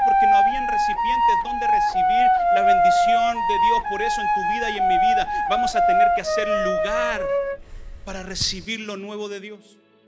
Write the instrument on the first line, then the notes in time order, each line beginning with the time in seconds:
flute
0.00 G5
0.47 G#5
0.95 A#5
1.44 G#5
1.91 F#5
2.38 F5
3.34 A#5
3.83 G#5
4.76 F#5
5.25 G#5
5.47 F#5
5.73 F5
6.23 D#5
7.13 C#5